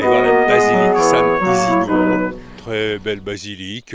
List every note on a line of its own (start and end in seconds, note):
0.00 0.23 B3
0.00 1.41 B3
0.00 0.46 F#4
0.00 0.93 D#5
0.23 0.46 A#3
0.46 0.71 G#3
0.46 1.39 G#4
0.72 0.95 F#3
0.93 1.39 E3
0.93 1.86 C#5
1.39 1.86 F#3
1.39 1.86 A#3
1.39 1.63 F#4
1.64 1.87 E4
1.86 2.35 B2
1.86 2.33 F#3
1.86 2.33 D#4
1.86 2.34 B4